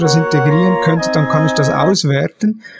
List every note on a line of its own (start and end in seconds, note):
0.00 0.97 A#3
0.00 0.50 F#4
0.00 0.96 C#5
0.00 0.49 F#5
0.49 0.98 F4
0.49 0.95 A#5
0.95 1.94 C4
0.95 1.94 D#4
0.95 1.94 D#5
0.95 1.93 G#5